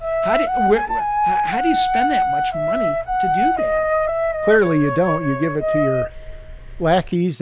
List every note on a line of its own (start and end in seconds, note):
0.00 0.46 E5
0.46 0.72 F#5
0.74 0.87 G#5
0.88 0.99 A5
0.99 1.50 G#5
1.50 2.52 F#5
2.52 3.03 E5
3.05 3.56 F#5
3.57 4.07 D#5
4.07 4.32 E5
4.32 4.58 D#5
4.60 5.59 C#5
5.59 6.10 D#5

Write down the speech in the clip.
How do where, where, how, how do you spend that much money to do that? Clearly you don't. You give it to your lackeys